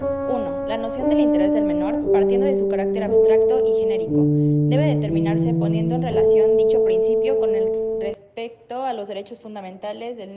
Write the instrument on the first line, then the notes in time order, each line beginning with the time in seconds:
tuba
0.00 C#4
1.01 D4
2.04 G3
3.07 A3
4.07 D3
5.07 E3
6.10 A3